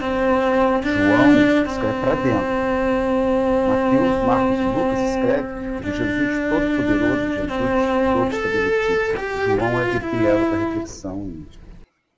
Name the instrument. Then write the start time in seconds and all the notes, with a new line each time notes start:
cello
0.00 C4
0.83 D4
1.65 C4
5.82 D4
7.48 C4
8.31 A4
9.16 G4
9.60 F4
10.01 E4